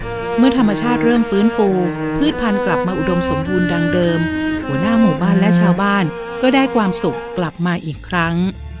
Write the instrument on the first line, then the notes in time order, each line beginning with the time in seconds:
cello
0.02 A#3
0.58 D#3
1.17 A#3
1.70 D#3
2.32 B3
2.88 C4
3.45 D4
4.04 D#4
4.61 C4
5.20 F3
5.77 A#3